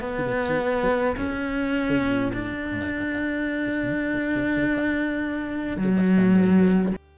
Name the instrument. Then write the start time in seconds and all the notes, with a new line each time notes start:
cello
0.00 B3
1.16 C#4
2.32 D4
5.77 F#3